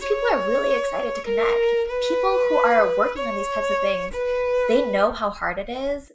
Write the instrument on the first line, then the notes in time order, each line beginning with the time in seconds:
violin
0.00 C#5
1.24 A#4
1.87 B4
3.15 C#5
4.12 B4